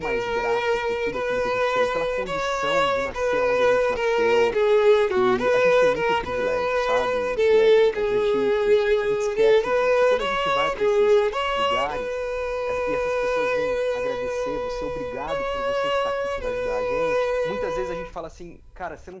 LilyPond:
\new Staff \with { instrumentName = "violin" } { \time 4/4 \tempo 4 = 106 ais'2 b'2 | cis''4. b'4. ais'4 | gis'4 fis'8 b'4 ais'8 b'4~ | b'4 a'4 gis'2~ |
gis'8 a'8 b'4 cis''4 gis'4 | cis''4 b'2.~ | b'2. cis''4~ | cis''4 b'2. | }